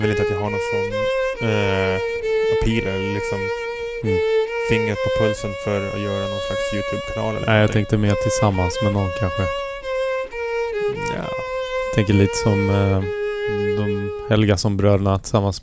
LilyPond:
\new Staff \with { instrumentName = "violin" } { \time 4/4 \tempo 4 = 134 gis'4 ais'4 c''4 ais'4~ | ais'4 a'4 ais'2~ | ais'4 a'4 ais'4 c''4 | cis''1~ |
cis''2 c''4 ais'8 c''8 | cis''2 c''4 ais'4 | gis'8 ais'8 c''2 ais'4~ | ais'4 gis'2. | }